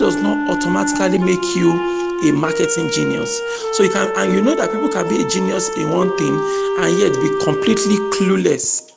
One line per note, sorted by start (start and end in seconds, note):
0.00 1.18 D4
1.18 2.38 F4
2.41 3.59 A#4
3.59 5.99 A4
5.99 8.39 G4